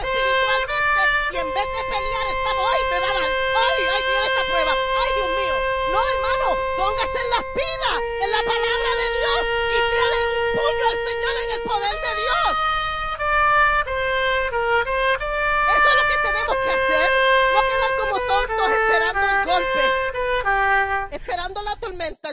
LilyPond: \new Staff \with { instrumentName = "oboe" } { \time 4/4 \tempo 4 = 91 c''4 d''4 c''2~ | c''1~ | c''1 | ais'1~ |
ais'2 dis''2 | d''4 c''4 ais'8 c''8 d''4~ | d''4 c''2~ c''8 b'8 | a'4 g'8 c''4 b'8 g'4 | }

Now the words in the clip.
espiritualmente y en vez de pelear estamos, ay, me va a dar, ay, ay, viene esta prueba, ay, Dios mío. No, hermano, póngase en las pilas, en la palabra de Dios y tírale un puño al Señor en el poder de Dios. Eso es lo que tenemos que hacer, no quedar como tontos esperando el golpe esperando la tormenta.